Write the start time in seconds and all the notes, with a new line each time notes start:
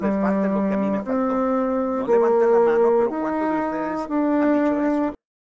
0.00 G3
1.04 C4
2.05 A#3
3.09 D#4
4.08 D4